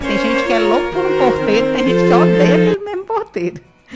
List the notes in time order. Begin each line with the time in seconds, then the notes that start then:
0.00 A#3 C#4 C5 C#5
0.44 F4 A#4
0.91 D#3 F#4 C5
1.38 C4
1.85 F3 F4 A4
2.31 D#4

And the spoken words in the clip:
Tem gente que é louco por um porteiro, tem gente que odeia aquele mesmo porteiro.